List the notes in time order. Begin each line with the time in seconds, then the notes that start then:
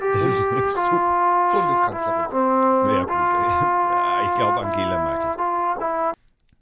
0.00 G4
0.75 F4
1.91 E4
2.30 C4
3.08 F4
4.62 E4
5.38 F4
5.79 E4